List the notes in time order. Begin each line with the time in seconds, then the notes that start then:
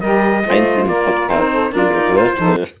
0.00 G3 G4 A#4 D#5
0.43 A3 F4 C5
0.85 A#3 A#4 D5
1.29 C4 D#4 C5
1.52 A4
1.70 D4 F4 A#4 D5
1.93 D#4
2.15 F4 C5
2.37 F3 D#4 A4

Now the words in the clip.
einzigen Podcast, den ihr hört, äh,